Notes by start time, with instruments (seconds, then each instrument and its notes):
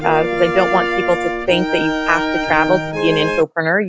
0.00 tuba A#3, horn F4, oboe D5, violin F5
1.46 horn D#4, tuba D#4, oboe A#4, violin G5
2.48 tuba D#3
2.92 tuba G#3, oboe C5, violin G#5